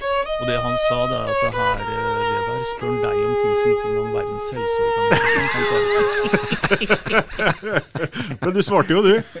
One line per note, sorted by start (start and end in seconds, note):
0.00 0.25 C#5
0.25 1.26 D#5
1.26 1.51 C#5
1.52 1.77 B4
1.77 2.78 A#4
2.80 4.54 G#4
4.54 5.53 A#4
5.53 6.54 G#4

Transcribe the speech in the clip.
Og det han sa, det er at det her, eh, Weber, spør han deg om ting som ikke engang Verdens helseorganisasjon kan svare på. Men du svarte jo, du.